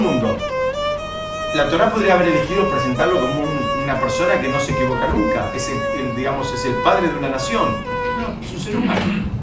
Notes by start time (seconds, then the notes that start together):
0.00 D#5
0.24 C#5
0.39 D5
0.49 C5
0.73 D5
0.97 D#5
1.98 C#5
2.21 C5
2.47 C#5
2.94 D#5
3.42 C#5
3.95 C5
4.42 C#5
4.69 C5
4.90 A#4
5.16 C5
5.41 C#5
6.38 B4
7.36 C#5
7.84 B4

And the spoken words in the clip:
mundo. La Torah podría haber elegido presentarlo como un- una persona que no se equivoca nunca. Es el, el, digamos, es el padre de una nación. No, es un ser humano.